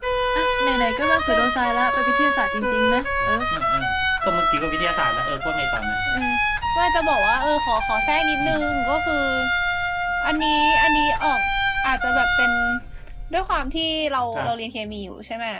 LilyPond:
\new Staff \with { instrumentName = "oboe" } { \time 4/4 \tempo 4 = 150 b'2~ b'8 cis''8 dis''4 | cis''2~ cis''8 b'4 cis''8~ | cis''8 dis''8 e''8 fis''4 e''4 dis''8~ | dis''4. f''4 fis''4 gis''8~ |
gis''8 ais''4 gis''4 ais''4 g''8~ | g''4. f''2~ f''8~ | f''2 a''2 | g''2 f''2 | }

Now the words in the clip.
อะ ไหนๆ ก็มา pseudoscience แล้ว ไปวิทยาศาสตร์จริงๆไหม เออไม่เออก็เมื่อกี้ก็วิทยาศาสตร์แล้วเออว่าไงตอนนะเออว่าจะบอกว่า เออ ขอขอแทรกนิดนึงก็คืออันนี้อันนี้ออกอาจจะแบบเป็นด้วยความที่เราครับเราเรียนเคมีอยู่ใช่ไหม